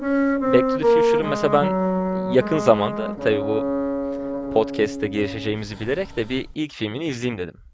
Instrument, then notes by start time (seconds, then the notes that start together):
bassoon
0.00 C#4
0.39 C4
0.81 A#3
1.21 G#3
1.60 F#3
2.38 G#3
3.16 C#3